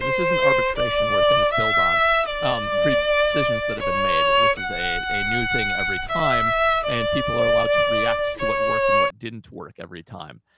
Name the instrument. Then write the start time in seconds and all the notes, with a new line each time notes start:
violin
0.00 C5
0.75 D5
1.51 E5
2.25 D5
3.80 C#5
4.56 F#5
6.08 E5
6.83 D5
8.38 C#5